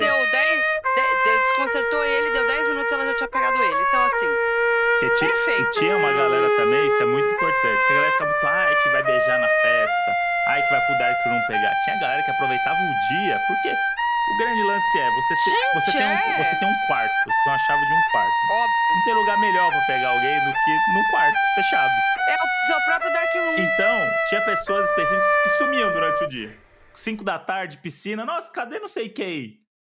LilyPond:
\new Staff \with { instrumentName = "trumpet" } { \time 4/4 \tempo 4 = 73 dis''4 c''4 ais'2 | c''8 cis''8 ais'2 gis'4~ | gis'4 c''4 d''4 dis''4 | f''2 g''2~ |
g''4 ais''2 g''4~ | g''4 a''4 ais''2 | g''4 a''4 g''4 fis''4 | e''2 d''2 | }